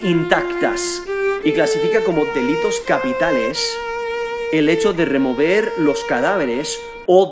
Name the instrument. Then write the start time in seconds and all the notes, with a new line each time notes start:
violin
0.01 F4
1.06 G4
1.42 A4
2.10 A#4
2.85 C5
3.52 A#4
4.59 A4
4.95 A#4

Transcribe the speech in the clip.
intactas y clasifica como delitos capitales el hecho de remover los cadáveres o